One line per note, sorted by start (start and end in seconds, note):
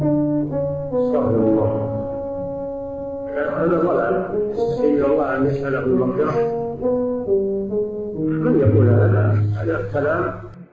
0.00 0.45 D4
0.50 0.90 C#4
0.90 1.36 B3
1.37 4.06 C#4
4.06 4.29 F#3
4.31 4.54 G#3
4.56 4.76 A#3
4.76 4.98 B3
5.01 5.43 C#4
5.43 5.88 C#3
5.89 6.32 F#3
6.32 6.77 A#3
6.81 7.26 B3
7.26 7.69 G3
7.69 8.14 G#3
8.14 8.59 D#3
8.63 9.53 G#2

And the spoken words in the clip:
استغفر الله هذا ضلال. يستحي من الله أن يسأله المغفرة من يقول هذا؟ هذا كلام